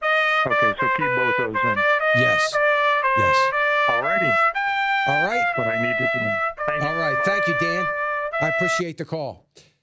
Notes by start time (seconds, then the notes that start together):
0.01 D#5
0.49 D5
0.78 C5
0.99 B4
1.54 C5
1.75 D5
2.00 D#5
2.52 D5
3.02 C5
3.52 D5
4.02 E5
4.54 G5
5.30 F5
5.53 E5
6.57 D5
8.32 E5